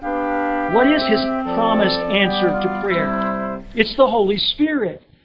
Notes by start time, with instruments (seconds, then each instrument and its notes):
0.00 bassoon B3, clarinet D4, oboe G4, flute F5
0.69 bassoon C4, clarinet C4, flute E5
1.44 bassoon F3, oboe A4, flute D5
2.16 bassoon G3, clarinet B3, oboe G4
2.51 oboe F4
2.89 bassoon C3, clarinet G3, oboe E4, flute C5